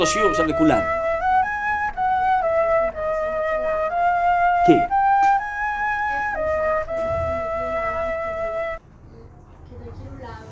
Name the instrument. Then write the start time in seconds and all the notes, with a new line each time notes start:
flute
0.00 D#5
0.49 E5
1.20 F#5
1.42 G#5
1.95 F#5
2.42 E5
2.93 D#5
3.89 F5
4.89 G5
5.38 G#5
6.34 D#5
6.86 E5